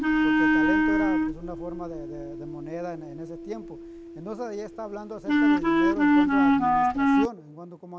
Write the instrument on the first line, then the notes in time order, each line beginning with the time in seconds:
clarinet
0.00 D#4
1.30 E4
5.26 D4
5.61 E4
5.96 D4
6.26 C#4
6.59 B3
6.94 C#4